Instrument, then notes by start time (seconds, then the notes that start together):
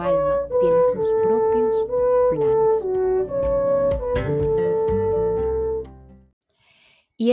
horn
0.01 C#5
0.50 B4
0.95 A4
1.89 B4
2.35 A4
2.80 F#4
3.28 C#5
3.99 B4
4.25 A4